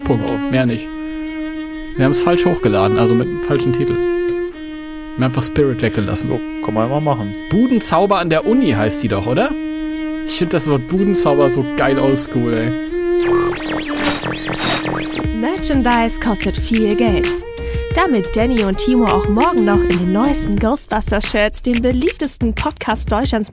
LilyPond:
\new Staff \with { instrumentName = "viola" } { \time 4/4 \tempo 4 = 93 cis'4 dis'2 f'4 | fis'4 f'2 dis'4~ | dis'1~ | dis'4 d'4 dis'2~ |
dis'4 f'4 d'4 dis'4 | f'4 dis'8 d'8 dis'2~ | dis'2 f'4 ais'4~ | ais'4 gis'4 f'4 dis'4 | }